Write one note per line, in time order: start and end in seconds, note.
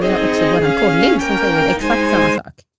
0.00 0.61 C4
0.00 0.61 D#4
0.00 1.19 G#4
0.00 0.61 D#5
0.61 1.20 C#4
0.61 1.76 C#4
0.61 1.19 F5
1.19 1.80 A#3
1.19 1.79 A#4
1.19 1.78 G5
1.76 2.38 G#3
1.76 2.35 D#4
1.76 2.38 C5
1.76 2.38 G#5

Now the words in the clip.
Vi har också våran Colin som säger exakt samma sak.